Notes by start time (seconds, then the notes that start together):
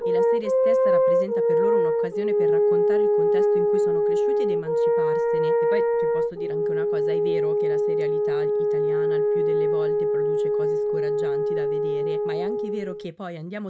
0.00 A#4
0.43 C5
1.27 A#4
2.11 G#4
4.64 A#4
6.35 G#4